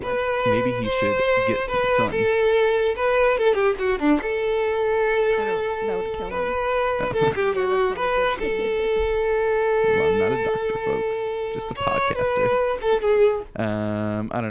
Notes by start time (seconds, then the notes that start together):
0.02 B4
0.83 C5
1.67 B4
2.11 A4
2.96 B4
3.38 A4
3.54 G4
3.78 F#4
3.99 D4
4.22 A4
6.30 B4
7.13 A4
7.35 G4
7.55 F#4
7.95 B4
8.39 A4
11.76 C#5
12.15 B4
12.81 A4
13.01 G#4